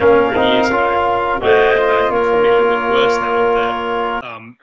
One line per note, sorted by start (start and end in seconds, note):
0.00 0.34 A#3
0.00 0.34 C#4
0.00 1.42 A#4
0.00 1.39 F5
0.35 0.70 C4
0.35 0.71 D#4
0.70 1.41 C#4
0.70 1.40 F4
1.40 2.10 A3
1.40 1.76 F#4
1.40 2.12 C5
1.40 2.10 D#5
1.76 4.21 F4
2.10 4.21 A#3
2.10 4.21 A#4
2.10 4.21 C#5